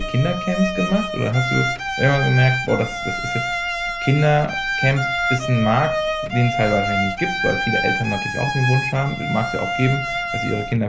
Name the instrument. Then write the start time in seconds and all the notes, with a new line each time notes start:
violin
0.00 D#5
1.32 F5
1.79 G5
2.68 F5
4.49 G5
4.96 F5
5.39 D#5
6.29 F5
7.16 G5
8.04 G#5
8.95 F5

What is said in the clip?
Kindercamps gemacht? Oder hast du irgendwann gemerkt, boah, das, das ist jetzt. Kindercamps ist ein Markt, den es halt wahrscheinlich nicht gibt, weil viele Eltern natürlich auch den Wunsch haben, mag es ja auch geben, dass ihre Kinder